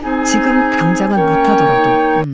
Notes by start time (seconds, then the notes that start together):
0.00 C4 D#4 G#4 G#5
1.12 A#3 C#4 C#5 G5
1.71 D#4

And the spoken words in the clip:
지금 당장은 못하더라도 음.